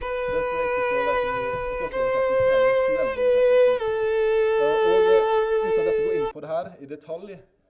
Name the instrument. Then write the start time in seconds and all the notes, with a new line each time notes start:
violin
0.01 B4
1.91 C5
3.16 B4
3.79 A4